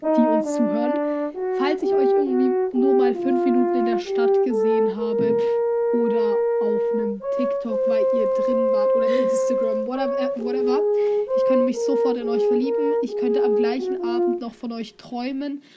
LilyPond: \new Staff \with { instrumentName = "horn" } { \time 4/4 \tempo 4 = 133 dis'4 d'2 fis'4 | g'4 fis'4 g'4 f'4~ | f'4 g'4 a'4 ais'4~ | ais'1 |
cis''4 c''2.~ | c''2 cis''4 gis'4~ | gis'4 c''4 ais'4 gis'4 | ais'4 gis'4. fis'8 f'4 | }